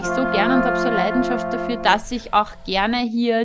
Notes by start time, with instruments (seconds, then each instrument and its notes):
0.00 bassoon F3, clarinet A3, oboe F4, flute F4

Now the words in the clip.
ich so gern und habe so Leidenschaft dafür, dass ich auch gerne hier